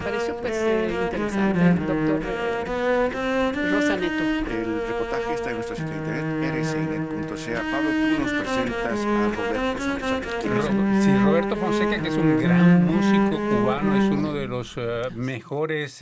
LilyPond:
\new Staff \with { instrumentName = "cello" } { \time 4/4 \tempo 4 = 135 ais4 a4 ais8 gis8 g8 f8 | dis4 ais4 b4 c'4 | d'4 dis'4 ais2~ | ais4 dis2.~ |
dis4 dis'4. d'8 c'8 ais8 | gis4 ais8 c'8 cis'8 c'8 ais8 gis8 | g2 gis4 dis4 | f4 g4 gis4 g4 | }